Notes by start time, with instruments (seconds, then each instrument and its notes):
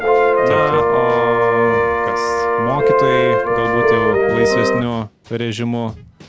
0.00 tuba A3, horn C5, trumpet F5
0.06 trombone F4
0.36 trumpet D#5
0.69 tuba A#3, horn A#4, trumpet D5
2.76 tuba A3, horn C5, trumpet C5
3.44 tuba A#3, horn A#4, trumpet D5
3.81 tuba A3
4.11 tuba G3, trumpet D#5
4.17 trombone A#3
4.48 trombone C4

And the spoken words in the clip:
Na, taip. o kas, mokytojai galbūt jau laisvesniu režimu.